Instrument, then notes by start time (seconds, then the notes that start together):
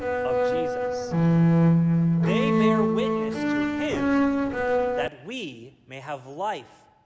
double bass
0.00 B3
1.12 E3
2.26 A3
3.34 D4
3.94 C#4
4.52 B3